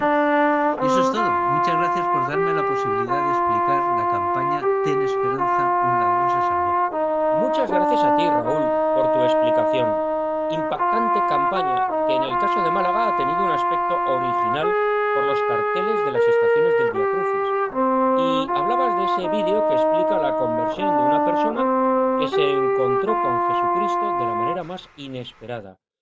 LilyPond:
\new Staff \with { instrumentName = "trombone" } { \time 4/4 \tempo 4 = 78 d'4 c'8 f'4. g'4 | f'2 g'4 f'4~ | f'4 dis'4 d'4 dis'4~ | dis'2 f'4 fis'8 dis'8 |
f'2. gis'4~ | gis'4 ais'4 g'4 c'4 | f'4 dis'2 d'4 | c'4 g'4 f'2 | }